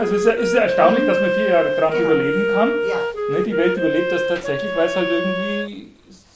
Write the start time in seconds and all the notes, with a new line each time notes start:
0.00 G#4
0.33 A#4
0.63 C5
1.88 A#4
3.14 G#4
3.49 A#4
3.76 C5
4.43 C#5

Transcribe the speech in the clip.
Also es ist ja, ist ja erstaunlich, dass man vier Jahre Trump genau. überleben kann. Ja. Ne, die Welt überlebt das tatsächlich, weil es halt irgendwie